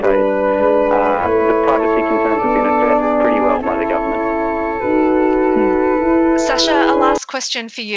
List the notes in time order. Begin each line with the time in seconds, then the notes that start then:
0.00 G3 D4 B4
0.57 G#3
1.19 A3 E4 C#5
1.79 A4
2.38 B3 D4 D5
2.99 G#4
3.59 C#4 E4 A4 C#5
4.79 D#4 F#4 B4
6.00 E4
6.62 G#4
6.91 D4